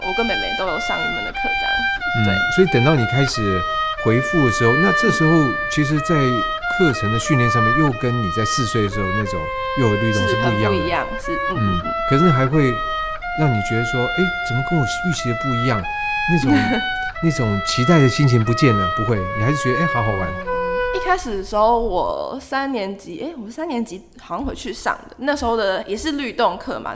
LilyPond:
\new Staff \with { instrumentName = "oboe" } { \time 4/4 \tempo 4 = 91 g''4 f''4 g''4 f''4 | g''8 f''8 dis''4 d''2~ | d''4 dis''4 f''8 dis''8 d''4 | dis''4. cis''8 c''2~ |
c''4 cis''8 dis''8 e''4 dis''4 | f''2. e''4 | gis''4 fis''4 e''2 | dis''4 cis''2 b'4 | }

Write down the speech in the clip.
我跟妹妹都有上云门的课，这样子。对、嗯，所以等到你开始回复的时候，那这时候其实，在课程的训练上面，又跟你在四岁的时候那种幼儿律动是不一样的。不一样，是嗯，嗯。可是还会让你觉得说，哎，怎么跟我预期的不一样？那种那种期待的心情不见了，不会，你还是觉得哎，好好玩。一开始的时候，我三年级，哎、欸，我三年级好像回去上的，那时候的也是律动课嘛。